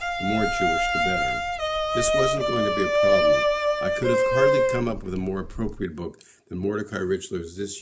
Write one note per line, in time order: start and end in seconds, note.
0.00 1.58 F5
1.58 2.40 D#5
2.40 4.02 D5
4.02 4.84 C5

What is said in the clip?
The more Jewish, the better. This wasn't going to be a problem. I could have hardly come up with a more appropriate book than Mordecai Richler's This